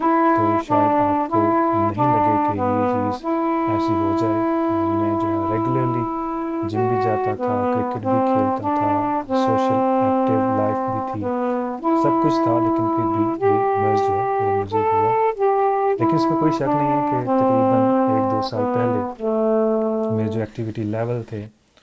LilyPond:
\new Staff \with { instrumentName = "saxophone" } { \time 4/4 \tempo 4 = 94 e'4 d'4 e'4 d'4 | b4 e'2.~ | e'2~ e'8 fis'4 b8~ | b8 c'4 d'4 c'4.~ |
c'4. b4 e'4.~ | e'4 g'2 a'4 | g'4 e'4 d'4 c'4~ | c'4 b4 a2 | }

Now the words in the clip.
تو شاید آپ کو نہیں لگے کہ یہ چیز ایسی ہو جائے۔ میں جو ہے ریگولرلی جم بھی جاتا تھا کرکٹ بھی کھیلتا تھا سوشل ایکٹیو لائف بھی تھی۔ سب کچھ تھا، لیکن پھر بھی یہ مرض جو ہے وہ مجھے ہوا۔ لیکن اس میں کوئی شک نہیں ہے کہ تقریباً ایک دو سال پہلے میرے جو ایکٹیویٹی لیول تھے